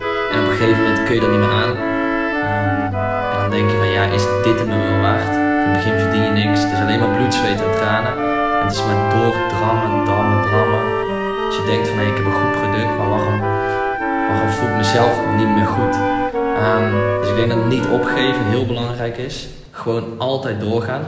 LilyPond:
<<
  \new Staff \with { instrumentName = "flute" } { \time 4/4 \tempo 4 = 103 e''2 d''4 e''4 | fis''4 e''8 d''8 cis''4 d''4 | e''4 fis''4 e''4 fis''4 | g''4 e''4 f''4 g''4 |
a''2 ais''2~ | ais''4 a''2 g''4~ | g''4 fis''8 g''8 a''4 g''4 | fis''8 e''8 d''4 cis''8 b'4. | }
  \new Staff \with { instrumentName = "oboe" } { \time 4/4 b'4 a'4 b'4 a'4~ | a'4 b'4 cis''4 b'4 | a'1 | b'4 cis''4 d''4 c''4~ |
c''4 d''2 dis''4 | d''2~ d''8 c''8 b'4 | a'2. b'4 | cis''4. b'8 ais'4 fis'4 | }
  \new Staff \with { instrumentName = "clarinet" } { \time 4/4 gis'8 fis'8 e'4 fis'4 e'4 | d'8 cis'8 b4 fis'2 | e'4 d'4 cis'4 d'4~ | d'4 a'2 g'4 |
f'2 g'2~ | g'2 fis'4 g'4 | e'4 d'4 e'4 d'4 | cis'8 fis'4. e'8 d'4. | }
  \new Staff \with { instrumentName = "bassoon" } { \time 4/4 e'8 d'8 cis'4 b4 cis'4 | d'4 gis4 ais4 b4 | cis'4 d'4 a4 d'8 cis'8 | b4 a4 d'4 e'4 |
f'8 e'8 d'8 c'8 ais8 a8 g8 a8 | ais8 c'8 d'2 e'4 | cis'4 d'4 cis'4 b4 | ais4 b4 fis4 b,4 | }
>>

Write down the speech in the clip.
en op een gegeven moment kun je dat niet meer aan. Um, en dan denk je van ja, is dit het me wel waard? In het begin verdien je niks. Het is alleen maar bloed, zweet en tranen. En het is maar door drammen, drammen. Dat je denkt van hé, ik heb een goed product, maar waarom, waarom voel ik mezelf niet meer goed? Um, dus ik denk dat niet opgeven heel belangrijk is. Gewoon altijd doorgaan.